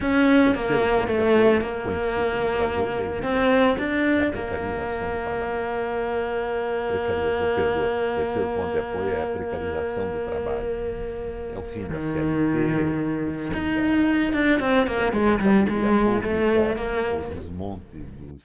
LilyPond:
\new Staff \with { instrumentName = "cello" } { \time 4/4 \tempo 4 = 111 cis'4 ais4 a4 ais4~ | ais2 c'4 d'4 | ais1~ | ais1~ |
ais1~ | ais2 dis2~ | dis4 dis'4. d'8 c'8 ais8 | gis8 g8 gis4 a4 ais4 | }